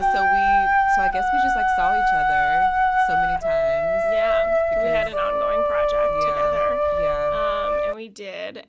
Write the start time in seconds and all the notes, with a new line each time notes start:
0.00 G5
1.11 F#5
3.41 E5
5.11 D5